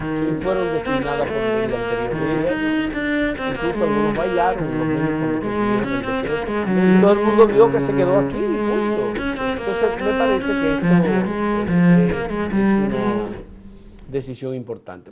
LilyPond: \new Staff \with { instrumentName = "cello" } { \time 4/4 \tempo 4 = 144 dis4 ais4 c'8 ais8 a4 | ais4 dis4 dis'4 d'4 | c'8 ais8 gis4 ais4 dis4~ | dis4 gis4 cis'8 c'8 ais8 gis8 |
fis4 gis4 cis2 | gis2 cis'8 c'8 ais4 | c'4 cis'4 f8 fis8 gis4 | f4 ais8 gis8 g4 gis4 | }